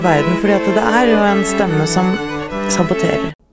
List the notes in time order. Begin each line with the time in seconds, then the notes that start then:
0.00 G#3 E4 B4 E5
0.42 A3 A4 C5
0.82 B3 D4 D5
1.02 G#4
1.24 A3 C#4 A4 E5
1.46 G3
1.66 F#3 D4 F#5
1.85 E3
2.10 D3
2.27 B4
2.39 C#5
2.48 G3 B4 E5
2.87 A3 C#4 A4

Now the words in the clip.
i verden? Fordi det er jo en stemme som saboterer